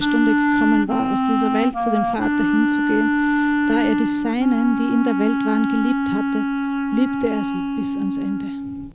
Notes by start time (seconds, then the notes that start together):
0.00 D4
0.87 C4
1.73 A#3
2.17 D4
4.37 C#4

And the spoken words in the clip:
Stunde gekommen war, aus dieser Welt zu dem Vater hinzugehen, da er die Seinen, die in der Welt waren, geliebt hatte, liebte er sie bis ans Ende.